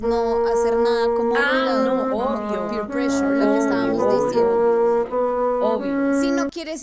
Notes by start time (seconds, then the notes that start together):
0.02 A#3
1.44 C4
2.17 G#3
2.87 C#4
3.97 B3
4.32 A#3
5.09 B3
5.78 C#4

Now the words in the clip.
no hacer nada como Ah, obligado, no, ¿no? Como obvio. por peer pressure, Ah, lo que obvio, estábamos obvio. diciendo. Obvio, obvio. Obvio. Si no quieres